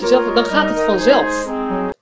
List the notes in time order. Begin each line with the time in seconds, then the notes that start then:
0.00 A#3 F4 A#4 C#5
0.25 G#3
0.48 G3 D#4 D#5
0.74 D#3
0.96 G#3 G#4 C5
1.44 C4 D#4 G#4
1.68 F#3